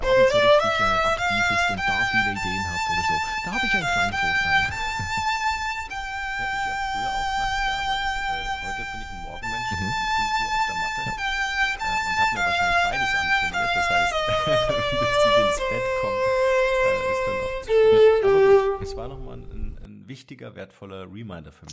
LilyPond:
\new Staff \with { instrumentName = "violin" } { \time 4/4 \tempo 4 = 102 c''8 d''8 e''4 f''4 g''4 | a''2 g''8 f''8 g''4 | a''2 g''2~ | g''1 |
a''2. g''4 | a''4 f''4 g''4 f''4 | dis''4 d''4. c''4.~ | c''2 a'4 g'4 | }